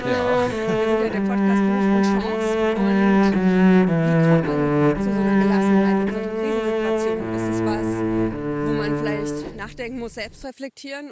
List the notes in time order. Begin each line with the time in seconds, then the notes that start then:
0.00 B3
0.50 A3
1.13 G3
2.21 A3
2.76 G3
3.34 F#3
3.87 E3
4.45 D3
4.95 G3
6.10 A3
7.20 A2
8.31 D3